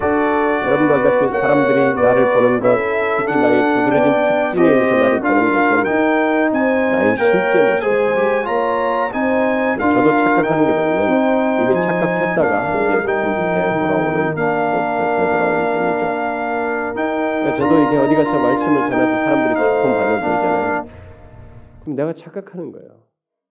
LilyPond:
<<
  \new Staff \with { instrumentName = "trumpet" } { \time 4/4 \tempo 4 = 92 d''2 fis''4 d''4 | e''4 fis''4 g''4 dis''4 | f''4 g''4 gis''4 g''4 | gis''4 ais''4 gis''4 f''4 |
g''2 gis''4 f''4 | g''2 f''2~ | f''2 g''4 ais''4~ | ais''8 gis''8 g''4 f''2 | }
  \new Staff \with { instrumentName = "horn" } { \time 4/4 a'4 b'4 cis''4 b'4 | a'2 d''4 c''4 | ais'2 c''4 cis''4 | c''4 cis''4 c''4 ais'4~ |
ais'4 c''2 ais'4~ | ais'1~ | ais'1~ | ais'2 c''4 ais'4 | }
  \new Staff \with { instrumentName = "trombone" } { \time 4/4 fis'1 | e'4 d'2 g'4 | f'4 dis'2 ais'4 | gis'8 g'8 f'4 dis'4 f'4 |
dis'2. d'4 | dis'2 d'2~ | d'2 dis'4 f'8 dis'8 | f'4 dis'2 d'4 | }
  \new Staff \with { instrumentName = "tuba" } { \time 4/4 d'4 b4 ais4 b4 | cis'4 d'4 b4 c'4 | d'4 dis'4 c'4 ais4 | gis4 ais4 c'4 d'4 |
dis'4 c'4 f4 ais8 gis8 | g8 f8 dis4 ais2~ | ais2 dis'4 d'4~ | d'4 dis'4 a4 ais4 | }
>>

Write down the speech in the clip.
여러분도 알다시피 사람들이 나를 보는 것, 특히 나의 두드러진 특징에 의해서 나를 보는 것은 나의 실제 모습이 아닙니다. 저도 착각하는 게 뭐냐면 이미 착각했다가 이제 조금 되돌아오는 되돌아온 셈이죠. 그러니까 저도 이게 어디 가서 말씀을 전해서 사람들이 조금 반응 보이잖아요. 그럼 내가 착각하는 거예요.